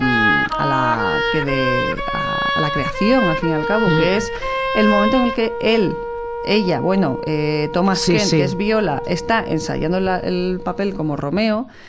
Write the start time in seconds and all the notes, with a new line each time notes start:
0.00 G#4
0.49 D#4
0.96 A#4
1.47 C5
1.96 C#5
2.93 C5
3.41 A#4
4.40 C5
5.37 A#4